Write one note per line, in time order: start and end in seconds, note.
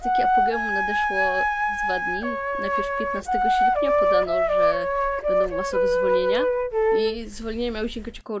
0.00 0.50 F#5
0.50 2.22 G#5
2.22 3.21 C#5
3.25 3.74 F#5
3.74 4.24 D5
4.26 4.48 E5
4.48 4.72 D5
4.72 5.21 C#5
5.22 5.47 D5
5.50 5.72 C#5
5.72 6.71 B4
6.71 7.20 A4